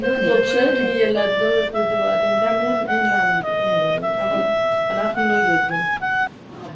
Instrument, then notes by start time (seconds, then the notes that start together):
clarinet
0.01 C5
1.14 D5
1.72 E5
2.86 F#5
3.42 D#5
4.01 E5
5.14 F#5
5.70 G#5
6.00 F#5